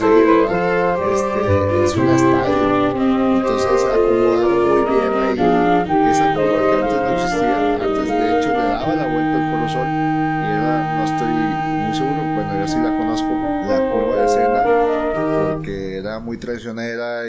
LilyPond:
<<
  \new Staff \with { instrumentName = "flute" } { \time 4/4 \tempo 4 = 123 c''4 f''4 d''2 | c''4 d''4 dis''2~ | dis''4 d''4 dis''4 f''4 | g''4 dis''4 f''2 |
dis''8 f''4. g''2~ | g''1~ | g''1~ | g''4 f''4. dis''4. | }
  \new Staff \with { instrumentName = "saxophone" } { \time 4/4 a'8 b'8 c''2 b'4 | g'2. c''4~ | c''4 ais'2 gis'4 | g'4 c''2 ais'4~ |
ais'1~ | ais'1~ | ais'1 | c''2 ais'2 | }
  \new Staff \with { instrumentName = "viola" } { \time 4/4 e'4 a'4 g'4. f'8 | e'4 d'4 c'4 g'4 | f'2 ais8 c'8 d'4 | dis'2. d'4 |
dis'4. d'8 dis'2~ | dis'1~ | dis'1~ | dis'2 d'4 g'4 | }
  \new Staff \with { instrumentName = "tuba" } { \time 4/4 a4 f4 g4 g,4 | c4 b4 c'4. ais8 | a4 ais8 gis8 g4 f4 | dis4 gis8 g8 gis8 f8 ais8 gis8 |
g8 gis8 ais4 dis2~ | dis1~ | dis2 dis'4. d'8 | c'8 ais8 gis4 ais4 dis4 | }
>>